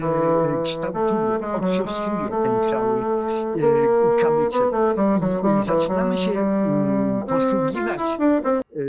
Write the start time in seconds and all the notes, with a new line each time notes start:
0.00 E3
0.93 A3
1.40 G#3
1.60 F#3
1.84 G#3
2.30 A3
3.61 A#3
4.51 B3
4.71 A3
4.96 G3
5.20 F#3
5.42 G3
5.66 E3
5.87 F#3
6.33 G3
7.26 C4
7.73 F4
7.97 E4
8.18 D4
8.43 C4